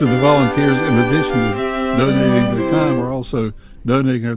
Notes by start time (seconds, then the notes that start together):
0.00 B3 D4 G4 F5
0.53 G5
1.29 F5
1.52 C4 E5
2.05 G3 B3 D5
2.55 C3 E4 C5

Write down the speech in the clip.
of the volunteers, in addition to donating their time, are also donating